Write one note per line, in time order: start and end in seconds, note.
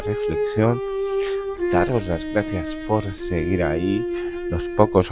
0.00 0.62 G#4
0.62 1.58 G4
1.58 1.89 F4
1.89 3.17 D#4
3.18 5.09 F4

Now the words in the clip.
reflexión. Daros las gracias por seguir ahí, los pocos